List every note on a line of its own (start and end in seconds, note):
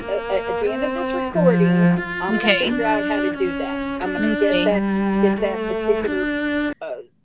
0.00 0.65 A#3
0.65 1.33 C4
1.34 1.96 F3
1.96 2.64 F4
2.69 3.34 D4
3.34 4.01 C#4
4.03 4.70 D4
4.70 5.37 G3
5.37 6.05 A3
6.06 6.73 D4